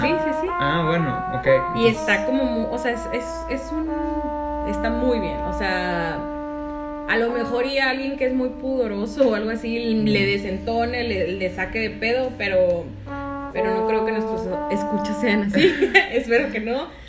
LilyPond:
\new Staff \with { instrumentName = "trombone" } { \time 4/4 \tempo 4 = 124 dis'4 f'4 fis'4 f'4 | dis'2 e'2 | d'1~ | d'2. cis'4 |
d'1~ | d'1~ | d'2. cis'4 | a2 d'2 | }